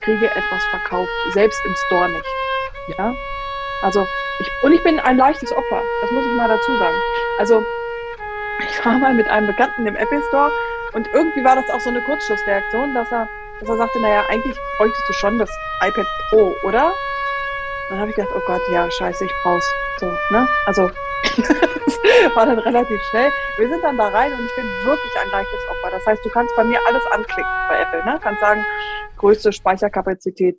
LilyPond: \new Staff \with { instrumentName = "oboe" } { \time 4/4 \tempo 4 = 66 gis'4 ais'8 cis''4 c''8 cis''4~ | cis''2 ais'2~ | ais'4 gis'2 ais'4 | gis'2. c''4 |
cis''4 dis''4 cis''2 | b'4 cis''4 d''4 cis''8 b'8 | ais'4 cis''4 b'2~ | b'4 ais'4 fis'4 gis'4 | }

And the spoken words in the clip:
kriege etwas verkauft, selbst im Store nicht. Ja. Ja. Also ich, und ich bin ein leichtes Opfer, das muss ich mal dazu sagen. Also ich war mal mit einem Bekannten im Apple Store und irgendwie war das auch so eine Kurzschlussreaktion, dass er, dass er sagte, naja, eigentlich bräuchtest du schon das iPad Pro, oder? Dann habe ich gedacht, oh Gott, ja, scheiße, ich brauch's. So, ne? Also war dann relativ schnell. Wir sind dann da rein und ich bin wirklich ein leichtes Opfer. Das heißt, du kannst bei mir alles anklicken bei Apple. Ne? Kannst sagen, größte Speicherkapazität,